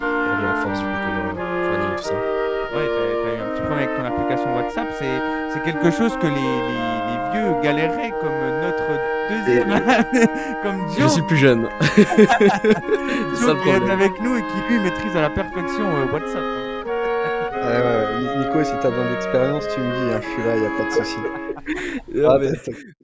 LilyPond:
<<
  \new Staff \with { instrumentName = "flute" } { \time 4/4 \tempo 4 = 89 ais'2 d''4 dis''4 | d''4 dis''4 f''4 g''4~ | g''2 f''2 | g''1 |
ais''4 gis''2. | ais''4 gis''2.~ | gis''4 fis''2 f''4 | dis''2 cis''2 | }
  \new Staff \with { instrumentName = "oboe" } { \time 4/4 f'4 g'4 gis'4 ais'4~ | ais'4. a'8 ais'2~ | ais'4 c''2 ais'4~ | ais'1~ |
ais'4 c''2 cis''4~ | cis''4 c''2 cis''4 | dis''4 cis''4 dis''4. cis''8~ | cis''4 c''4 gis'2 | }
  \new Staff \with { instrumentName = "clarinet" } { \time 4/4 d'4. dis'8 f'4 g'4 | f'4 dis'4 f'4 dis'4~ | dis'2. d'4 | dis'1~ |
dis'2. f'4 | fis'4 dis'2 f'4 | gis'4 ais'4 gis'2 | ais'4 gis'8 fis'8 e'2 | }
  \new Staff \with { instrumentName = "bassoon" } { \time 4/4 ais8 a8 g4 f4 dis4 | ais4 c'4 d'4 dis'4~ | dis'8 d'8 c'8 ais8 gis4 ais4 | dis2. dis'4 |
g4 gis2 cis'4 | fis4 gis2 cis'4 | c'4 ais4 c'4 cis'4 | fis4 gis4 cis2 | }
>>